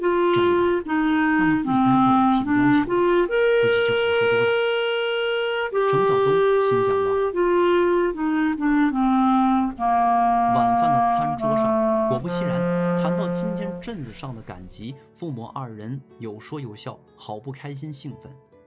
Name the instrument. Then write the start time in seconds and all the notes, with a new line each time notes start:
clarinet
0.00 F4
0.85 D#4
1.64 C4
2.44 D4
2.86 F4
3.28 A#4
5.72 G4
7.33 F4
8.13 D#4
8.57 D4
8.90 C4
9.78 A#3
11.38 A3
12.22 F3